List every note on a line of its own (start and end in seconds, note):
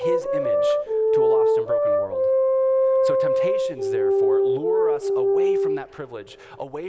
0.00 0.21 B4
0.22 0.42 C#5
0.42 0.84 D5
0.86 1.66 A4
1.66 2.08 D5
2.09 3.76 C5
3.77 4.60 G4
4.60 5.00 A4
5.00 5.83 G4